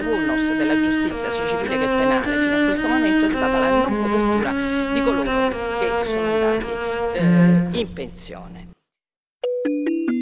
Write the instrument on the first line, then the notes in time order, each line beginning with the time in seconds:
cello
0.00 D#4
1.10 A#3
1.68 C4
2.24 D4
2.76 D#4
3.33 C4
3.88 G#3
4.43 C#4
5.26 C4
5.51 A#3
6.06 A3
6.62 A#3
7.18 F3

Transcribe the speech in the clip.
vulnus della giustizia sia civile che penale fino a questo momento è stata la non copertura di coloro che sono andati eh, in pensione.